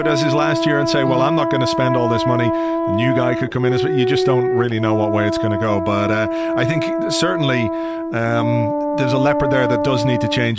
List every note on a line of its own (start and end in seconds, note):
0.00 3.50 E4
3.51 4.69 F#4
4.69 8.22 E4
8.25 10.55 D4